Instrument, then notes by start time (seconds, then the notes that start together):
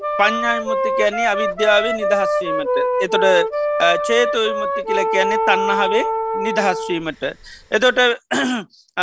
saxophone
0.00 D5
0.64 C5
1.10 F5
1.31 D5
1.56 E5
1.98 D5
2.42 C#5
2.62 B4
3.06 A4
3.50 D5
4.42 C#5
4.83 A4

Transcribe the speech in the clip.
පඥා විමුත්ති කියන්නේ අවිද්‍යාවේ නිදහස්වීමට එතොට චේතෝ විමුත්ති කියල කියන්නේ තන්නහාවෙන් නිදහස්වීමට එතොට